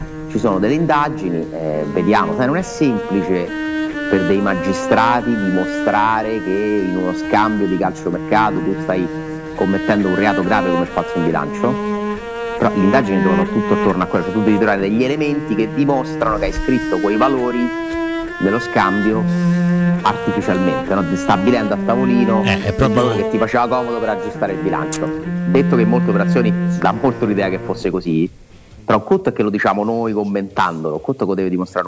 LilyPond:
\new Staff \with { instrumentName = "cello" } { \time 4/4 \tempo 4 = 69 dis2 gis4 ais4 | dis'8 d'8 c'4 d'4 dis'4~ | dis'4 dis2 dis'8 d'8 | c'8 ais8 gis4 ais8 gis8 g8 gis8 |
ais4 dis2 dis'4 | e'4 f'4 f4 ais8 c'8 | cis'4 g4 a4 ais4 | dis4 f2 ais,4 | }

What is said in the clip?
Ci sono delle indagini, eh, vediamo, sai, non è semplice per dei magistrati dimostrare che in uno scambio di calciomercato tu stai commettendo un reato grave come il falso in bilancio. Però l'indagine è ruota tutto attorno a quello, cioè tu devi trovare degli elementi che dimostrano che hai scritto quei valori nello scambio artificialmente, no? stabilendo a tavolino Eh, proprio- valore che ti faceva comodo per aggiustare il bilancio. Detto che in molte operazioni dà molto l'idea che fosse così, però un conto è che lo diciamo noi commentandolo, un conto che lo deve dimostrare